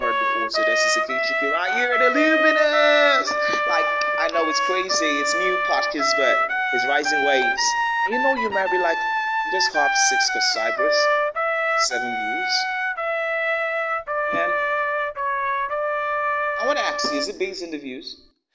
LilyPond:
\new Staff \with { instrumentName = "trumpet" } { \time 4/4 \tempo 4 = 111 cis''4 dis''4 e''4 fis''8 e''8 | dis''4 e''4 d''2 | cis''4 d''2 e''4 | fis''4 g''4 ais''4 a''8 b''16 ais''16 |
a''2 g''4 fis''8 e''8 | d''4 e''4 fis''2 | e''2 d''2 | cis''4 d''2. | }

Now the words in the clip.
heard before. So this is a KHQ right here at Illuminous. Like I know it's crazy, it's new podcast, but it's rising waves. And you know you might be like, you just have six subscribers, seven views. Man, I want to ask you, is it based on the views?